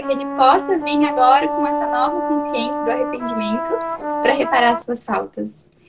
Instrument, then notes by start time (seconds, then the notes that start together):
trombone
0.00 C#4
0.79 D4
3.19 E4
3.99 D4
4.41 E4